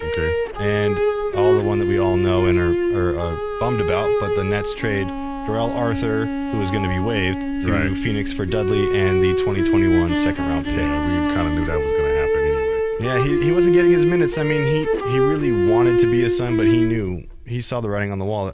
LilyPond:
\new Staff \with { instrumentName = "viola" } { \time 4/4 \tempo 4 = 113 ais'4 gis'4. fis'8 f'4~ | f'2 gis'2~ | gis'4 cis'2.~ | cis'1 |
fis'2 e'4 d'8 cis'8 | d'2 a'2~ | a'8 g'8 f'2 ais'4 | a'16 g'8. f'2 e'4 | }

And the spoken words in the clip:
Okay. And all the one that we all know and are, are uh, bummed about, but the Nets trade Darrell Arthur, who is going to be waived, to Right. Phoenix for Dudley and the 2021 second round pick. Yeah, we kind of knew that was going to happen anyway. Yeah, he, he wasn't getting his minutes. I mean, he, he really wanted to be a son, but he knew he saw the writing on the wall.